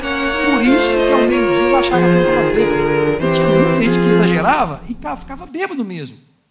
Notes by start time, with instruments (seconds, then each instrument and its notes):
0.00 cello A#3, viola C#4, violin C#5 F#5
0.33 viola D#4
0.63 cello A3, viola F4, violin C5 F5
0.96 violin D#5
1.28 cello A#3, violin A#4 C#5
1.90 cello F3, violin G#4 C5
2.22 cello D#3
2.57 cello D3, violin A#4
3.19 cello E3, viola C4, violin G4 C5
3.83 cello F3, violin F4 G#4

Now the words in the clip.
Por isso que ao meio-dia eles achavam que a turma estava bêbada. Porque tinha muita gente que exagerava e ficava bêbado mesmo,